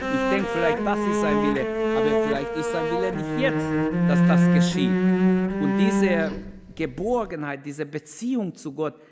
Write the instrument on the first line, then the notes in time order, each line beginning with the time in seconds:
cello
0.00 C4
0.39 A#3
0.77 G#3
1.57 A3
2.36 A#3
3.13 D#3
3.92 F3
4.73 F#3
5.49 G3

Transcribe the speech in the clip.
Ich denke vielleicht, das ist sein Wille, aber vielleicht ist sein Wille nicht jetzt, dass das geschieht. Und diese Geborgenheit, diese Beziehung zu Gott,